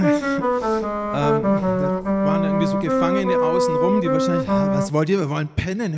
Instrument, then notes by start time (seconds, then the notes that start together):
bassoon
0.01 D4
0.20 C#4
0.40 B3
0.61 A3
0.81 G#3
1.19 A3
1.42 G3
1.60 F#3
2.04 G3
2.85 C4
3.23 B3
4.03 C4
4.46 G3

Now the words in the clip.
Ähm, da waren irgendwie so Gefangene außenrum, die wahrscheinlich, was wollt ihr, wir wollen pennen,